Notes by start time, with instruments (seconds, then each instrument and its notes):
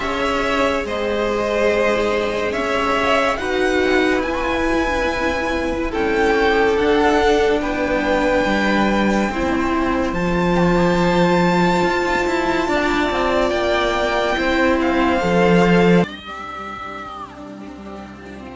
0.00 cello C#4, viola G#4, violin C#5 E5
0.83 cello G#3, violin C5 D#5
2.52 cello C#4, violin C#5 E5
3.37 cello D#4, viola F#4, violin B4 F#5
4.21 cello E4, viola E4, violin G#5
5.91 cello C#4, violin A4 G5
6.76 cello D4, viola D4, violin F#5
7.60 cello B3, violin B4 G5
8.45 cello G3
9.29 cello C4, viola E4, violin C5
10.12 cello F3, viola F4, violin A5
11.84 cello F4
12.26 cello E4
12.67 cello D4, violin D5
13.10 cello C4
13.49 cello A#3, violin G5
14.35 cello C4, viola E4, violin C5
14.81 violin F5
15.20 cello F3, viola A4